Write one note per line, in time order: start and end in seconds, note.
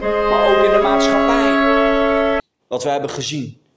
0.00 0.82 G#3
0.00 1.62 G#4
0.00 0.80 C5
0.00 0.81 D#5
0.80 2.40 C#4
0.80 2.40 C#5
0.80 2.40 E5
1.63 2.40 A4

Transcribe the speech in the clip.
maar ook in de maatschappij. Wat we hebben gezien.